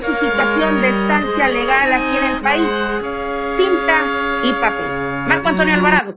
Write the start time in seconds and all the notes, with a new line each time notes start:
0.00 A#3 A#4 C#5 F5
0.32 G#3
0.61 G3 D#5
1.22 G#3 G#4 C5
1.49 A#3 C#5
1.80 C4 D#4 D#5 G#5
2.40 G#3 G#4 C5 F#5
3.00 C#4 C#5 F5
4.84 C#3
5.42 F#3 F#4 A#5
5.71 F4